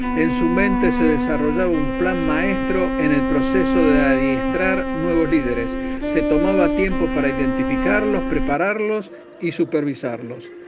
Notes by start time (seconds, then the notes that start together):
0.00 B3
1.71 C4
6.00 D4
6.89 C4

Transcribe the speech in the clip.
En su mente se desarrollaba un plan maestro en el proceso de adiestrar nuevos líderes. Se tomaba tiempo para identificarlos, prepararlos y supervisarlos.